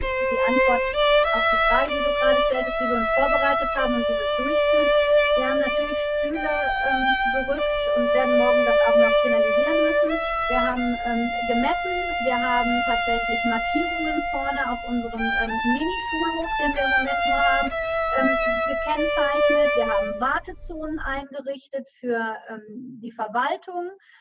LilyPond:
\new Staff \with { instrumentName = "violin" } { \time 4/4 \tempo 4 = 95 c''4. d''8 e''4 d''4 | e''2 d''2~ | d''2 g''2 | d''1 |
e''4 f''2.~ | f''1 | g''8 a''8 ais''4 a''8 g''8 f''4 | e''2 d''2 | }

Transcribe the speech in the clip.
die Antwort auf die Frage, die du gerade stelltest, wie wir uns vorbereitet haben und wie wir es durchführen. Wir haben natürlich Stühle ähm, gerückt und werden morgen das auch noch finalisieren müssen. Wir haben ähm, gemessen, wir haben tatsächlich Markierungen vorne auf unserem ähm, Mini-Schulhof, den wir im Moment nur haben, ähm, gekennzeichnet. Wir haben Wartezonen eingerichtet für ähm, die Verwaltung.